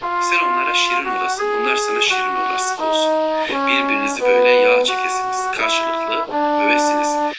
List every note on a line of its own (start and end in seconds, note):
0.02 1.04 F4
1.04 1.38 F#4
1.38 2.07 G#4
2.09 2.78 F#4
2.78 3.48 D#4
3.51 4.19 C#4
4.19 4.87 B3
4.87 5.57 F#4
5.58 6.28 E4
6.31 7.33 D4